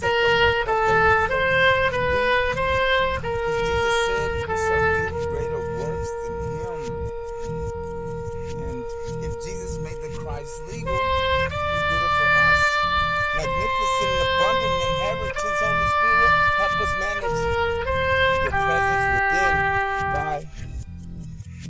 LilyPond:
\new Staff \with { instrumentName = "oboe" } { \time 4/4 \tempo 4 = 94 ais'4 a'4 c''4 b'4 | c''4 ais'2 a'4 | ais'1~ | ais'1~ |
ais'4 c''4 d''2~ | d''4 c''2. | d''2. ais'4 | c''4 g'2. | }